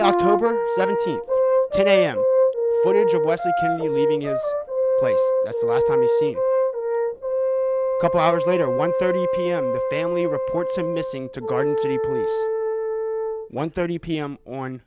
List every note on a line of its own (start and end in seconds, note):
0.00 0.41 F4
0.41 1.26 A#4
1.28 1.70 C5
1.70 2.12 D5
2.13 2.54 C5
2.54 3.37 A#4
3.37 3.79 F5
3.80 4.22 A#4
4.23 4.43 D#5
4.43 4.64 D5
4.67 5.50 C5
5.50 6.34 A#4
6.34 6.73 C5
6.73 7.15 A#4
7.21 11.40 C5
11.40 13.51 A4